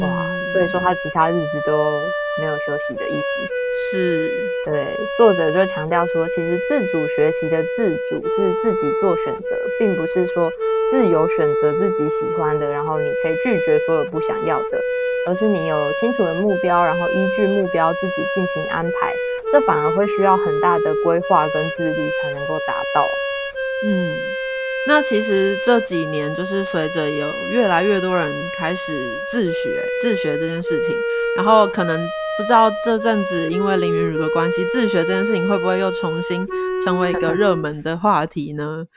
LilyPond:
\new Staff \with { instrumentName = "clarinet" } { \time 4/4 \tempo 4 = 51 cis''4 d''4. cis''8 b'4 | cis''4 b'2 a'4 | b'4 a'2 b'4 | a'8 b'8 cis''4 c''4 cis''4 |
b'8 a'8 gis'4 cis''8 c''8 cis''4 | c''2 cis''2~ | cis''4 b'4 ais'4 dis''4 | cis''8 gis'8 ais'2 fis'4 | }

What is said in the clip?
哇，所以说他其他日子都没有休息的意思。是对作者就强调说，其实自主学习的自主是自己做选择，并不是说自由选择自己喜欢的，然后你可以拒绝所有不想要的，而是你有清楚的目标，然后依据目标自己进行安排，这反而会需要很大的规划跟自律才能够达到。嗯，那其实这几年就是随着有越来越多人开始自学自学这件事情，然后可能。不知道这阵子因为林云儒的关系，自学这件事情会不会又重新成为一个 热门的话题呢？